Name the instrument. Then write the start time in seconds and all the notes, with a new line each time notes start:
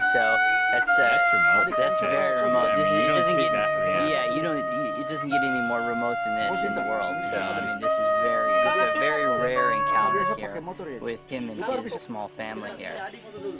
trumpet
0.00 F#5
0.86 F5
1.71 D#5
5.30 F5
7.82 D#5
9.55 C#5